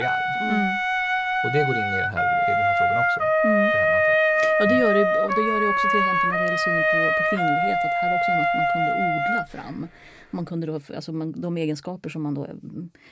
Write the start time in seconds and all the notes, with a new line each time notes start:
0.00 F#5
2.16 F5
3.20 D#5
5.28 C#5
6.31 D#5
7.36 F5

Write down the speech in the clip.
i arv. Mm. Och det går in i, den här, i de här frågorna också mm. för henne antar jag? Ja det gör det, och det gör det också till exempel när det gäller synen på, på kvinnlighet. Att här var också att man kunde odla fram. Man kunde då, alltså man, de egenskaper som man då mm,